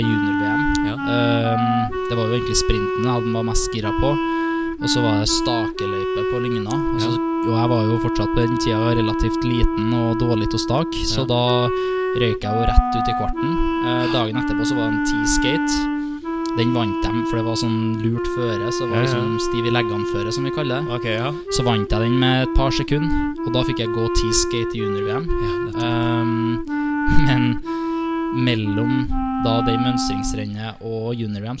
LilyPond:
\new Staff \with { instrumentName = "clarinet" } { \time 4/4 \tempo 4 = 63 d'4 cis'8 b8 fis'2 | e'4 d'8 e'8 fis'4 e'4~ | e'1 | fis'4 b4 e'4 d'4~ |
d'4 e'2 f'4~ | f'2~ f'8 g'8 f'8 e'8 | d'8 e'8 f'4 g'8 f'8 e'4 | d'4 e'4 d'8 c'4. | }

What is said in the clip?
junior-VM. Ja. Um, det var jo egentlig sprinten jeg var mest gira på. Og så var det stakeløype på Lygna. Altså, Og jeg var jo fortsatt på den tida relativt liten og dårlig til å stake, så Ja. da røyk jeg jo rett ut i kvarten. Eh, dagen etterpå så var det en T-skate. Den vant de, for det var sånn lurt føre. Så det var Ja, ja. liksom stiv i leggene-føre, som vi kaller det. Okay, ja. Så vant jeg den med et par sekunder, og da fikk jeg gå T-skate i junior-VM. ja. Um, men mellom da det mønstringsrennet og junior-VM,